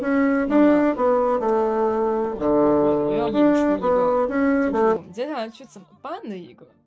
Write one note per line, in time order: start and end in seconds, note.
0.00 0.47 C#4
0.49 0.96 D4
0.96 1.39 B3
1.39 2.34 A3
2.39 3.32 D3
3.32 3.79 D4
3.80 4.28 B3
4.28 4.72 C#4
4.72 4.95 A3